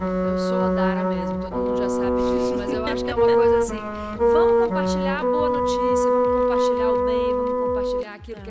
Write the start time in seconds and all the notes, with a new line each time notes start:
0.00 F#3
1.50 B2
3.15 A#3
3.67 G#3
4.18 A#3
4.68 F#3
5.18 B3